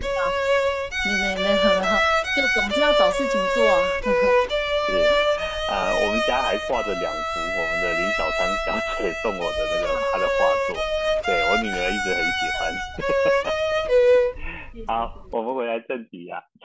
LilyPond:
\new Staff \with { instrumentName = "violin" } { \time 4/4 \tempo 4 = 134 cis''2 fis''4 d''4 | e''4 fis''4 d''4 cis''4~ | cis''4 b'4 d''2 | dis''2. e''4~ |
e''1~ | e''4 dis''4 cis''2 | dis''4 f''4 fis''2~ | fis''4 cis''4 dis''4 b'4 | }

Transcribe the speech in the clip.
啊！没没没有没有，就总是要找事情做啊。是啊、呃，我们家还挂着两幅我们的林小仓小姐送我的那个她的画作，对我女儿一直很喜欢。好，我们回来正题啊，